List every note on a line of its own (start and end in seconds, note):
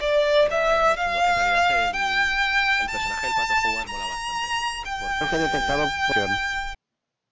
0.00 0.48 D5
0.50 0.96 E5
0.96 1.93 F5
1.93 2.87 G5
2.87 3.84 A5
3.87 4.83 A#5
4.85 6.75 G5